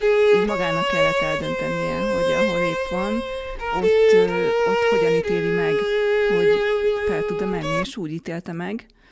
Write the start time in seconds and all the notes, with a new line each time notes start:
0.01 G#4
0.47 C#5
1.42 C5
3.59 A#4
3.82 A4
4.28 A#4
5.23 G#4
7.61 C#5